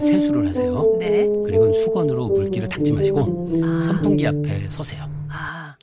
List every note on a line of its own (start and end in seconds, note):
0.00 0.50 D4
0.55 0.78 B3
0.78 1.03 A3
1.03 1.51 G#3
1.51 2.25 A3
2.28 2.49 G3
2.49 2.74 F#3
2.77 2.98 D3
2.98 3.23 G3
3.25 3.48 F3
3.48 3.98 E3
3.99 4.49 D3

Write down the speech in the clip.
세수를 하세요. 네. 그리고 수건으로 물기를 닦지 마시고 아. 선풍기 앞에 서세요. 아,